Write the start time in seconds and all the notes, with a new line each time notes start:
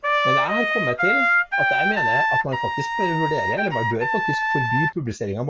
0.02 D5
0.47 D#5
0.97 F5
1.51 G5
1.95 A5
2.51 A#5
3.57 G5
3.70 A#5
4.00 A5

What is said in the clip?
Men jeg har kommet til at jeg mener at man faktisk bør vurdere, eller man bør faktisk forby publisering av